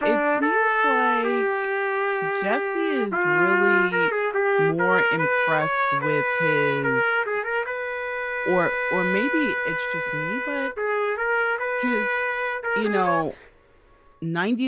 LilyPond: \new Staff \with { instrumentName = "trumpet" } { \time 4/4 \tempo 4 = 145 d'4 a'2 g'4~ | g'2.~ g'8 f'8~ | f'4. ais'8 gis'8 g'4 ais'8~ | ais'8 b'4 cis''4 b'4.~ |
b'8 ais'4 gis'8 ais'8 b'4.~ | b'1~ | b'2 gis'4 ais'4 | b'2~ b'8 ais'8 gis'8 cis''8 | }